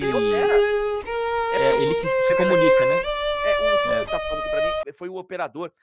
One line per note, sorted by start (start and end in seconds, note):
0.00 1.02 G#4
1.05 2.03 A#4
2.03 3.03 C5
3.03 4.05 D5
4.07 4.83 D#5